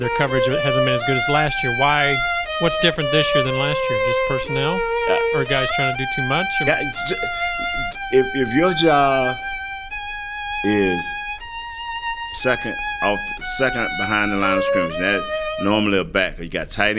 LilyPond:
\new Staff \with { instrumentName = "violin" } { \time 4/4 \tempo 4 = 121 ais'8 c''8 d''4 f''4 g''4 | f''4 dis''4 d''4 c''4~ | c''4 ais'2 dis''8 f''8 | g''2 f''2 |
g''1 | gis''2. ais''4~ | ais''4 gis''2 fis''4~ | fis''4 cis''4 dis''2 | }